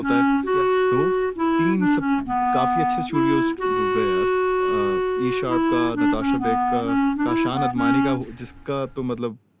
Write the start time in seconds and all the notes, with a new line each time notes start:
0.00 C#4
0.43 F#4
1.35 E4
1.77 D4
1.98 C#4
2.26 B3
3.10 E4
3.57 F#4
5.46 E4
5.93 D4
6.17 C#4
6.38 B3
6.83 C#4
7.16 D4
7.26 E4
7.50 B3
7.74 C#4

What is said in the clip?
होता है। Yeah. तो तीन सब काफ़ी अच्छे स्टूडियोज डूब गए यार। ई शार्प का नताशा बेग का काशान अदमानी का जिसका तो मतलब